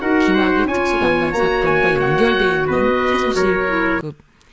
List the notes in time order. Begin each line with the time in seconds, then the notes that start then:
0.00 D#4 F#4 A#4 F#5
0.33 C5
0.65 C#4 F4 C#5 G#5
1.01 B3
1.31 A#3 F#4 A#5
1.65 G#5
1.99 F#5
2.66 B3 B4 D#5
3.34 F#3 A#4 C#5
3.67 E4